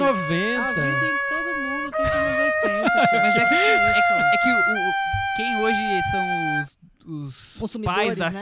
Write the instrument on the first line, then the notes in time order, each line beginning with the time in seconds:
trumpet
0.01 C#5
1.92 D#5
2.85 F5
4.74 G5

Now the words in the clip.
90. A vida em todo mundo tem que ir nos 80, Thiago. Mas é que, é, que- é que o- quem hoje são os, os Consumidores, pais da né?